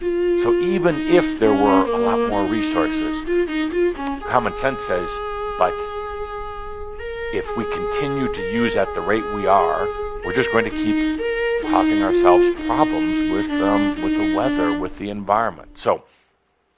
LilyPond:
\new Staff \with { instrumentName = "viola" } { \time 4/4 \tempo 4 = 129 f'2 dis'4 cis'4 | ais4 dis'2 f'8 dis'8 | f'8 cis'8 gis'2.~ | gis'2. ais'4 |
gis'2 ais'4 gis'4~ | gis'2 ais'4 dis'4 | ais'4 dis'4 f'4 dis'4~ | dis'4 d'4 dis'4 d'4 | }